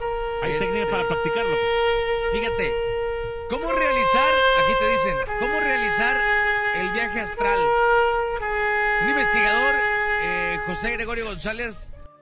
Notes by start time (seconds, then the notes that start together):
0.00 A#4
3.67 C5
5.27 G#4
7.37 A#4
8.40 G#4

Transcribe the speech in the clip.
Hay Este, técnicas para practicarlo. Fíjate, ¿cómo realizar, aquí te dicen, cómo realizar el viaje astral? Un investigador, eh, José Gregorio González,